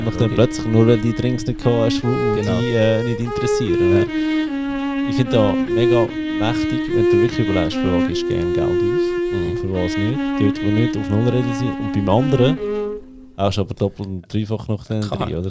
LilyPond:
\new Staff \with { instrumentName = "viola" } { \time 4/4 \tempo 4 = 148 dis'1 | cis'4 gis'4 ais'2 | gis'4 f'4 dis'4 cis'4~ | cis'4 c'4 f'4 dis'4~ |
dis'4 f'4 dis'4 c'4 | f'1 | dis'4 cis'4 dis'4 cis'4~ | cis'2 c'4 gis4 | }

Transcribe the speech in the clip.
Ja, Nachdem plötzlich, nur weil die Drinks nicht gehabt hast, wo, genau. die äh, nicht interessieren. Ja. Ich finde das mega mächtig, wenn du wirklich überlegst, für was gibst du gerne Geld aus mhm. und für was nicht. Dort, wo nicht, auf Null reduzieren. Und beim anderen hast aber doppelt und dreifach noch den oder?